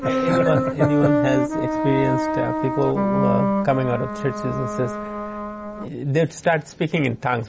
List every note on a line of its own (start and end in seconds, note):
0.00 0.73 C4
0.77 1.49 D4
1.49 2.94 D#4
2.94 3.66 G3
3.66 5.85 G#3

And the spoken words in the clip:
anyone anyone has experienced uh, people uh, coming out of churches and says they'd start speaking in tongues.